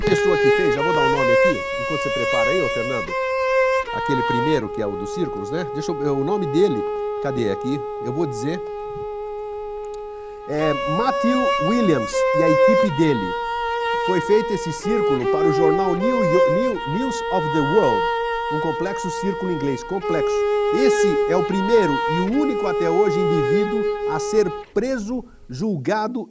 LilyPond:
\new Staff \with { instrumentName = "violin" } { \time 4/4 \tempo 4 = 78 gis'4 ais'8 c''8 cis''2 | c''4 ais'4 gis'2~ | gis'1~ | gis'4.~ gis'16 cis''2 c''16~ |
c''8. ais'2~ ais'8 gis'8 g'16~ | g'8. c''4 ais'2~ ais'16~ | ais'2 gis'2 | ais'4 gis'2. | }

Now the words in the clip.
pessoa que fez, já vou dar o um nome aqui, enquanto você prepara aí, ô Fernando, aquele primeiro que é o dos círculos, né? Deixa eu, o nome dele, cadê aqui? Eu vou dizer. É Matthew Williams e a equipe dele. Foi feito esse círculo para o jornal New, New, News of the World, um complexo círculo inglês, complexo. Esse é o primeiro e o único até hoje indivíduo a ser preso, julgado